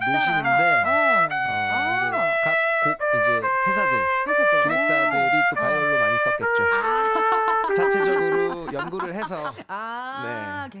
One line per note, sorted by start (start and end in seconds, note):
0.00 0.43 G5
0.43 0.85 F5
0.85 1.27 E5
1.30 2.12 F#5
2.12 2.97 E5
2.99 3.42 D5
3.42 4.27 C5
4.27 4.69 D5
4.69 5.10 E5
5.10 5.53 F5
5.55 6.40 D5
6.41 6.83 A#4
6.83 7.68 A4
7.68 8.54 G4